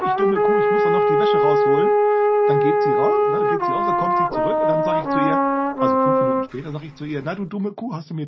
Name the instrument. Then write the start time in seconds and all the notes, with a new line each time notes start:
trombone
0.00 F#4
0.17 G4
0.35 G#4
3.59 F4
4.33 D#4
5.04 C#4
5.76 C4